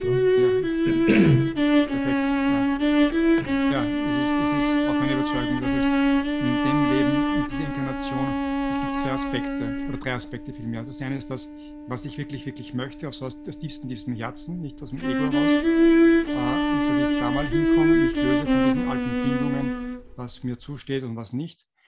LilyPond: \new Staff \with { instrumentName = "viola" } { \time 4/4 \tempo 4 = 96 fis'4 e'4. d'8 cis'4~ | cis'8 d'8 e'8 cis'8 d'2~ | d'4 cis'4 d'2 | cis'1 |
d'1~ | d'1 | c'8 d'8 e'4 d'2 | e'4 d'8 c'8 b2 | }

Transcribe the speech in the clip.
Ne? Ja, perfekt. Ja, ja es, ist, es ist auch meine Überzeugung, dass es in dem Leben, in dieser Inkarnation, es gibt zwei Aspekte oder drei Aspekte vielmehr. Das eine ist das, was ich wirklich, wirklich möchte, aus, aus tiefsten, tiefstem Herzen, nicht aus dem Ego heraus. Äh, und dass ich da mal hinkomme, mich löse von diesen alten Bindungen, was mir zusteht und was nicht,